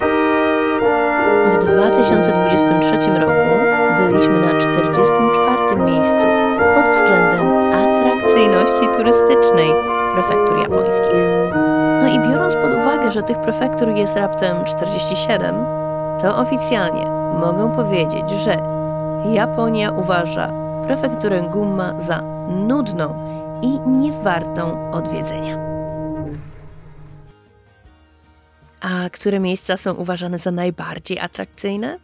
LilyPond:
<<
  \new Staff \with { instrumentName = "trumpet" } { \time 4/4 \tempo 4 = 73 dis''4 f''4 g''2 | f''4 dis''4 d''4 dis''4 | f''4 dis''2 d''4~ | d''4 dis''4 fis''4 f''4 |
g''1~ | g''1~ | g''1~ | g''1 | }
  \new Staff \with { instrumentName = "horn" } { \time 4/4 ais'1~ | ais'2.~ ais'8 a'8 | ais'8 gis'8 g'4 f'2 | ais'1~ |
ais'1~ | ais'1~ | ais'1~ | ais'1 | }
  \new Staff \with { instrumentName = "trombone" } { \time 4/4 g'4 d'4 dis'2~ | dis'8 d'8 g'4 f'4 dis'4 | d'4 dis'4 c'4 ais4 | f'4 ais4 dis'4. d'8 |
dis'1~ | dis'1~ | dis'1~ | dis'1 | }
  \new Staff \with { instrumentName = "tuba" } { \time 4/4 dis'4 ais8 gis8 g8 f8 dis4 | ais4 dis4 ais4 c'4 | ais4 c'4 a4 ais4~ | ais8 gis8 fis8 f8 dis4 ais4 |
dis1~ | dis1~ | dis1~ | dis1 | }
>>